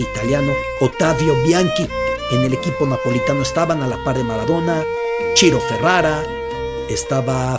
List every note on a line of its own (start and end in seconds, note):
0.00 0.92 C5
0.92 1.53 A#4
1.53 1.84 D#5
1.88 2.18 C5
2.18 2.49 D5
2.49 3.71 C5
3.71 7.43 A#4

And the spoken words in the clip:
italiano, Ottavio Bianchi. En el equipo napolitano estaban a la par de Maradona, Chiro Ferrara, estaba